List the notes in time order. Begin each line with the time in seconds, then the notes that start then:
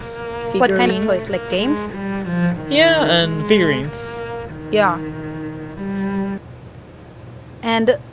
0.00 A#3
0.63 A3
1.28 A#3
1.57 G#3
1.93 G3
2.25 F3
2.55 D#3
3.20 G#3
3.85 A#3
4.49 D#3
5.76 G3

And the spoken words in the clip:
figurines. What kind of toys? Like games? Yeah, and figurines. Yeah. And